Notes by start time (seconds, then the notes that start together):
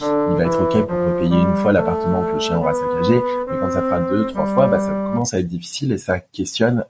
0.00 D3
0.42 E3
0.87 F3
1.29 G3
1.75 A3
2.60 B3
3.45 C4
4.34 G3